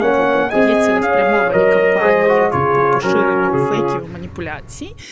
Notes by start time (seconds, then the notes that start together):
0.00 A#3 C#4 C#5 F#5
0.49 C4 G#4 D#5 G#5
1.01 C#4 C#5 F5
1.52 F#3 A#4 D#5
2.00 G#3 G#4 C5
2.28 F#4
2.51 C#3 F4 G#4 C#5
3.02 F#3 C#4 F#4 A#4
3.52 C#3 G#4
3.72 F4